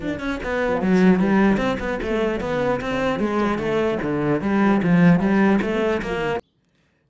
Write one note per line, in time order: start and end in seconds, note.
0.01 0.19 D4
0.19 0.39 C#4
0.43 0.81 B3
0.81 1.19 F#3
1.19 1.57 G3
1.57 1.77 C4
1.79 1.99 B3
2.02 2.40 A3
2.40 2.80 B3
2.81 3.19 C4
3.19 3.58 G#3
3.58 3.98 A3
4.02 4.41 D3
4.41 4.81 G3
4.83 5.19 F3
5.19 5.59 G3
5.61 6.01 A3
6.02 6.40 A#3